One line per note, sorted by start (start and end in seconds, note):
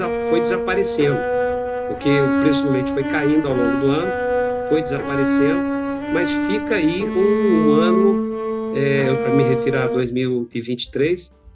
0.00 1.00 A#3
1.02 2.00 B3
2.00 3.00 C#4
3.00 3.50 D4
3.51 3.99 C#4
3.99 4.99 B3
5.00 6.00 C#4
6.00 7.00 D4
7.00 9.00 A3
9.01 10.01 A#3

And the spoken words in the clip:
foi desaparecendo porque o preço do leite foi caindo ao longo do ano, foi desaparecendo, mas fica aí um, um ano, é, eu me refiro a 2023,